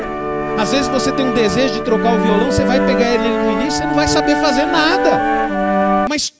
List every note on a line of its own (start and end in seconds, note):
0.00 1.85 A3
0.00 1.82 F#4
0.00 2.43 D5
0.06 1.85 D3
1.85 2.46 F#3
1.85 3.05 D4
1.85 2.44 A4
2.44 3.06 G3
2.44 3.05 B4
2.44 3.66 E5
3.05 3.64 A3
3.05 3.66 C#4
3.05 4.89 A4
3.64 4.24 D3
3.64 6.07 D4
3.64 4.87 F#5
4.26 4.56 D4
4.56 4.86 C#4
4.89 5.18 B3
4.89 5.17 B4
4.89 5.49 G5
5.17 5.48 A3
5.17 5.47 C#5
5.48 6.07 G3
5.48 6.07 D5
5.48 6.07 F#5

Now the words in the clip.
Às vezes você tem um desejo de trocar o violão, você vai pegar ele no início, você não vai saber fazer nada. Mas